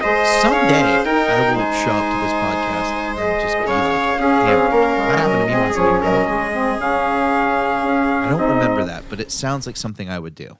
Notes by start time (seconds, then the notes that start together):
0.00 G#3 G#4 C5 D#5
0.51 C#4 C#5 F5
0.79 C5
1.03 D#4 A#4 G5
1.55 G#3 C5 G#5
3.15 G#4 D#5
3.64 C#3 C#5 F5
4.17 C#4 G#4
4.46 C4
4.70 A#3 A#4
4.97 G#3
5.23 F#3 D#5
5.47 G#3 C4 G#4
5.72 F3 C#4 C#5
6.02 F#3 A#4 D#5
6.27 G#3 G#4
6.52 C4
6.77 C#3 C#4 F5
7.82 C#4
8.35 C4 D#4 D#5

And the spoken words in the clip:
someday I will show up to this podcast and just be like hammered. That happened to me once and you yelled at me. I don't remember that, but it sounds like something I would do.